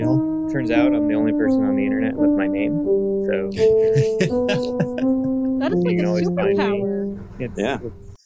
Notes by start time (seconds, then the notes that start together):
0.00 D#4
0.73 D4
1.43 C4
2.17 D4
2.84 G3
3.57 A3
4.29 B3
5.00 C4
5.69 F3
6.41 G3